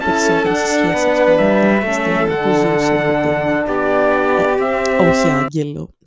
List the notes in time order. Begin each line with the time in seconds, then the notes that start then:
0.00 C#4 E4 A4 A5
0.43 D4 F#5
0.93 B3 B4
1.37 G3 E5
1.81 A3 C#4 A4
2.28 D3 D4 F#5
3.66 B3 G4 D5
4.56 C4 E5